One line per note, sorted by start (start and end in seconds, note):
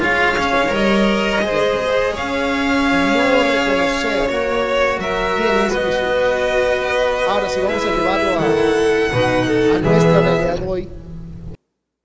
0.00 0.71 G#3
0.00 0.36 F4
0.00 1.44 C#5
0.00 0.74 F5
0.37 0.68 C#4
0.68 1.41 G3
0.68 1.39 A#4
0.68 2.16 D#5
1.41 2.13 G#3
1.41 4.27 G#4
1.41 2.13 C5
2.13 4.30 C#4
2.13 4.99 C#5
2.13 4.28 F5
4.28 4.98 A#3
4.28 7.67 F#4
4.28 4.99 C#5
4.98 5.69 F#3
4.98 5.68 A#4
4.98 5.71 E5
5.68 7.69 B3
5.68 8.36 B4
5.68 7.68 D#5
7.68 8.39 G#3
7.68 9.10 E4
7.68 8.38 E5
8.38 9.10 D#3
8.38 9.11 A4
8.38 9.81 F#5
9.11 9.82 B2
9.11 9.84 D#4
9.11 9.46 B4
9.47 9.82 A4
9.82 10.53 E3
9.82 10.55 B3
9.82 10.54 G#4
9.82 10.55 E5